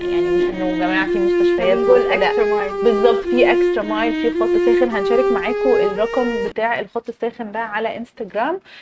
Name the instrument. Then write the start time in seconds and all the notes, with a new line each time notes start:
viola
0.00 F4
0.52 D#4
1.06 F4
1.61 G4
2.15 G#4
2.68 G4
3.23 F4
3.82 D#4
4.33 F4
4.90 G4
5.43 G#4
5.95 A#4